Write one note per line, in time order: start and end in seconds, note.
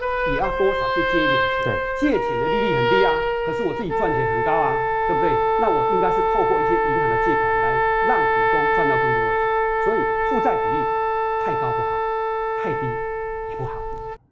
0.00 0.42 B4
0.42 2.12 C5
2.12 3.83 A#4
3.89 14.17 A4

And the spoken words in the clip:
也要多少去借一点钱。对，借钱的利率很低啊，可是我自己赚钱很高啊，对不对？那我应该是透过一些银行的借款来让股东赚到更多的钱。所以负债比例太高不好，太低也不好。